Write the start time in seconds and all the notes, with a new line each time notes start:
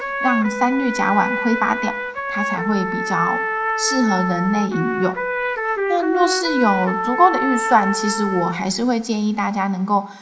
0.00 C#5
0.43 B4
2.14 C#5
2.58 A4
4.71 F#4
5.15 B4
5.56 A4
5.77 G4
6.01 F#4
6.43 B4
6.86 A4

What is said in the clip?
让三氯甲烷挥发掉，它才会比较适合人类饮用。那若是有足够的预算，其实我还是会建议大家能够